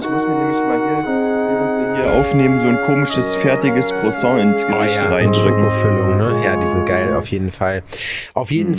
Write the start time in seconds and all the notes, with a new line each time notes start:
0.00 D#4 F#4 A#4 F#5
1.03 C4 D#4 G#4
2.06 C#4 F5
3.09 F#3 A#4 D#5
3.66 F5
3.91 F#5
4.14 G#3 G#4 F5
5.20 G#2 C4 D#5
5.72 F#4
6.22 C#3 G#3 F4 C#5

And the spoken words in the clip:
Ich muss mir nämlich mal hier, während wir hier aufnehmen, so ein komisches, fertiges Croissant ins Gesicht oh ja, mit reindrücken. Schokofüllung, ne? Ja, die sind geil, Mhm. auf jeden Fall. Auf jeden Mhm.